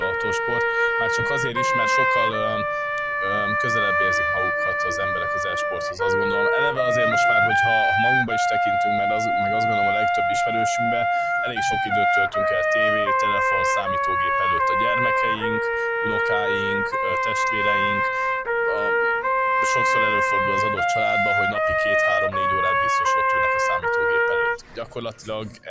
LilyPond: \new Staff \with { instrumentName = "trumpet" } { \time 4/4 \tempo 4 = 78 ais'2 c''4 d''4~ | d''2.~ d''8. ais'16~ | ais'8. dis''8 f''8 g''4 f''4~ f''16~ | f''2. g''8 f''8 |
dis''4 c''4 cis''4 c''4 | ais'2 c''2 | ais'4 c''2 f''4 | dis''4 cis''4 c''4 ais'4 | }